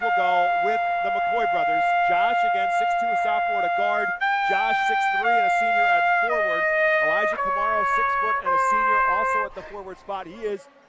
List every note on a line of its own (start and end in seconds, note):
0.00 4.20 F5
4.20 5.23 G5
5.23 6.29 F5
6.29 7.34 D#5
7.36 8.42 C#5
8.45 9.50 C5